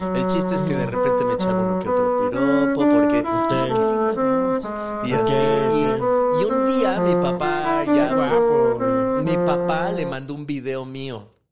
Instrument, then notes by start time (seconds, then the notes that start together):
bassoon
0.00 F#3
0.92 B3
1.38 F#3
1.84 B3
2.32 C#4
2.78 D4
3.23 E4
3.68 A3
4.14 C4
4.62 G#3
5.10 A3
5.98 B3
6.48 C4
6.95 F3
7.39 F4
7.63 E4
7.85 D4
8.08 C4
8.28 A#3
8.78 C4
9.23 F3